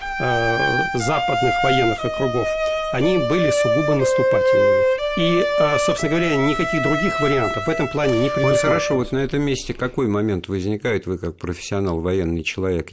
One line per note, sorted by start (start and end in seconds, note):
0.00 0.99 G5
0.99 1.98 F5
1.98 2.98 D#5
3.00 3.99 D5
3.99 4.98 C5
4.98 5.97 D5
5.97 7.97 E5
8.01 9.01 D5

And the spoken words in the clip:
э, западных военных округов, они были сугубо наступательными. И, а, собственно говоря, никаких других вариантов в этом плане не предусматривается. Вот хорошо, вот на этом месте какой момент возникает, вы как профессионал, военный человек?